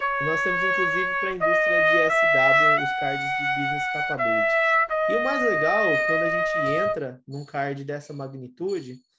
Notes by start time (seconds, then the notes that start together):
0.00 C#5
1.40 D#5
2.09 E5
2.77 F#5
4.17 E5
4.89 D#5